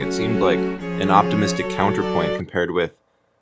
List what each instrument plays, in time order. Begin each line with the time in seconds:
0.00 cello F#3, viola A3, violin C#4 F#4
0.79 cello F3, viola C#4, violin G#4 C#5
1.58 cello F#3, viola F#4, violin A4
2.00 violin D5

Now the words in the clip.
It seemed like an optimistic counterpoint compared with